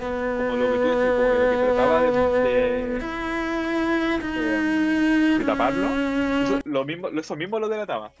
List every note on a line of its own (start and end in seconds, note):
0.00 3.00 B3
3.00 4.20 E4
4.21 5.41 D#4
5.41 6.61 C#4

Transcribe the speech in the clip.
como lo que tú decís, como que lo que trataba de, de, em, de taparlo, lo mismo, eso mismo lo delataba.